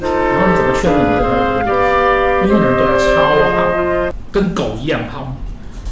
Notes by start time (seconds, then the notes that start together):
0.00 D#4 F4 A4 C5
0.41 G4
0.83 D4 G#4 B4 F5
1.22 C4 C5
1.65 B3 G4 D5
2.48 C4 C5 D#5
2.88 D5
3.29 F3 G#4 D#5
3.73 F4